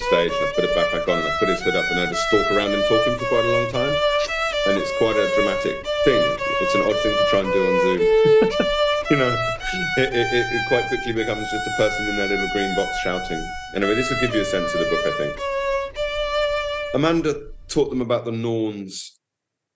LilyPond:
\new Staff \with { instrumentName = "violin" } { \time 4/4 \tempo 4 = 113 b'8 cis''8 d''4 e''4 fis''4 | e''4 d''4 cis''4 d''4 | e''8 d''8 cis''2 d''4 | cis''4 d''4 b'4 a'4 |
d''4 e''4 fis''4 g''4~ | g''4 fis''2.~ | fis''2 e''4 d''4~ | d''4 cis''4 d''2 | }